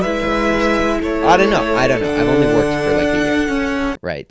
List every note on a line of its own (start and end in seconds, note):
0.00 1.01 G#3
0.00 2.01 E4
0.00 0.98 B4
0.00 0.99 E5
0.99 2.00 A3
0.99 3.94 A4
0.99 2.01 C#5
2.01 2.99 D3
2.01 3.48 D4
2.01 3.95 F#5
2.99 3.48 D4
3.48 3.95 C#4